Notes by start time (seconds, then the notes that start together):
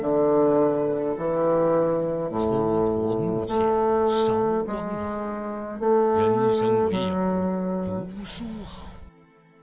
0.00 D3
1.16 E3
2.30 A2
3.48 A3
4.66 G#3
5.79 A3
6.90 F#3